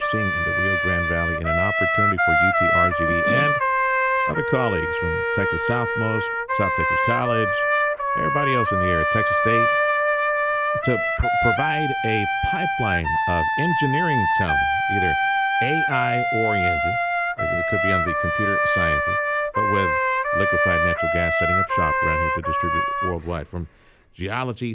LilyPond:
\new Staff \with { instrumentName = "trumpet" } { \time 4/4 \tempo 4 = 83 d''2 e''4 f''8 e''8 | d''4 c''4 ais'2~ | ais'4 c''4 d''4 cis''4 | d''2. e''8 f''8 |
g''2 a''2 | g''2 f''2 | e''4 d''2 c''4 | d''4 e''4 c''4 cis''4 | }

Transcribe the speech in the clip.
seeing in the Rio Grande Valley and an opportunity for UTRGV and other colleagues from Texas Southmost, South Texas College, everybody else in the area, Texas State, to pr- provide a pipeline of engineering talent, either AI oriented, it could be on the computer sciences, but with liquefied natural gas setting up shop around here to distribute worldwide from geology